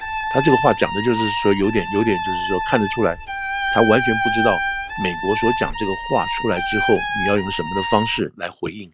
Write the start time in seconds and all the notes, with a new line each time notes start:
0.00 A5
0.80 A#5
1.63 A5
3.26 G5
4.89 A5
5.73 A#5
6.55 G5
6.96 G#5
7.37 A#5